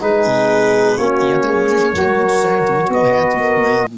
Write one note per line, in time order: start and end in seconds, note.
0.00 0.97 G#3
0.00 0.97 D#4
0.00 0.97 G#4
0.00 0.97 B4
0.97 1.94 A#3
0.97 1.96 C#4
0.97 1.45 F#4
0.97 2.90 C#5
1.45 1.93 G#4
1.94 2.89 F#3
1.94 3.87 F#4
1.94 2.90 A#4
2.89 3.85 B3
2.89 3.40 B4
2.89 3.87 D#5
3.40 3.87 A#4